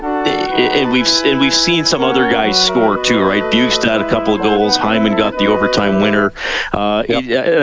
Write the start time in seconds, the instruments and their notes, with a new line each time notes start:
0.00 bassoon D4, clarinet F#4, oboe A4, flute F#5
0.48 bassoon D#4, oboe B4
0.83 flute A5
0.96 bassoon E4, clarinet E4, flute G#5
1.93 bassoon A#3, clarinet C#4, oboe C#5, flute F#5
2.41 bassoon F#3, clarinet F#4, oboe B4
2.66 oboe A#4, flute E5
2.90 bassoon B3, oboe B4, flute D#5
3.37 bassoon A3
3.86 bassoon G#3, clarinet E4, flute E5
4.35 bassoon A3, oboe C5, flute F#5
4.60 bassoon B3, clarinet D#4, oboe B4
4.82 bassoon C4, clarinet E4, flute E5
5.10 oboe A4
5.31 bassoon B3, clarinet F#4, oboe B4, flute D#5
5.79 bassoon E3, clarinet G4, flute E5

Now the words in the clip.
and we've and we've seen some other guys score too, right? Bjugstad a couple of goals. Hyman got the overtime winner. Uh, yep.